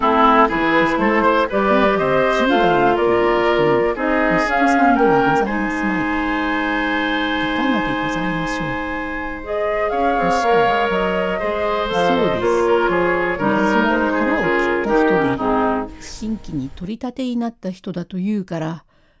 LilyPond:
<<
  \new Staff \with { instrumentName = "flute" } { \time 4/4 \tempo 4 = 121 a'4 b'4 c''4 d''4 | dis''4 f''4 d''2 | dis''4 f''4 g''4 gis''4~ | gis''1~ |
gis''2. dis''4 | f''2 dis''2 | f''8 dis''8 cis''2. | c''4 ais'2 gis'4 | }
  \new Staff \with { instrumentName = "oboe" } { \time 4/4 e'4 gis'4 a'8 c''8 b'4 | c''2 ais'2 | gis'2 ais'4 c''4~ | c''1~ |
c''1 | cis''2. c''4~ | c''4. ais'8 gis'4 ais'4~ | ais'8 gis'4. g'4 dis'4 | }
  \new Staff \with { instrumentName = "clarinet" } { \time 4/4 c'4 e'2 g'4~ | g'4 f'2. | dis'4 cis'2 dis'4~ | dis'1~ |
dis'2. gis'4~ | gis'4 ais'2 gis'4 | a'4 f'2 dis'4~ | dis'4 f'4 dis'8 cis'8 c'4 | }
  \new Staff \with { instrumentName = "bassoon" } { \time 4/4 a4 e4 a4 g4 | c'4 a4 ais2 | c'4 cis'4 ais4 gis4~ | gis1~ |
gis1 | cis'8 c'8 ais8 gis8 fis4 gis4 | f4 ais4 f4 g4 | gis4 cis4 dis4 gis,4 | }
>>